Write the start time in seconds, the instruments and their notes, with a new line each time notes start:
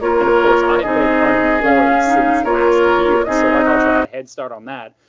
0.00 bassoon A#3, clarinet F4, oboe A#4, flute C#5
0.81 bassoon C4, clarinet D#4, oboe G#4, flute D#5
1.61 bassoon C#4, clarinet C#4, flute F5
2.06 clarinet D#4
2.43 bassoon A#3, clarinet F4, oboe A#4, flute C#5
3.23 bassoon C4, clarinet D#4, oboe G#4, flute D#5
3.64 oboe F#4